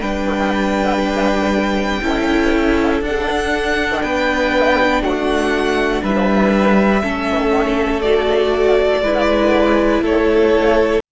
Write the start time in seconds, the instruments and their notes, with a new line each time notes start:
0.00 cello G3, viola D4, violin B4 G5
2.01 cello C#4, viola E4, violin A4
3.01 cello D4, viola D4, violin F#5
4.01 cello B3, violin B4 G5
5.02 cello A3, violin F#4 F#5
6.02 cello G3, violin B4 E5
7.01 cello A3, viola C#4, violin A4
8.01 viola F#4, violin D5
9.01 cello G#3, viola E4, violin B4
10.01 cello A3, violin A4 C#5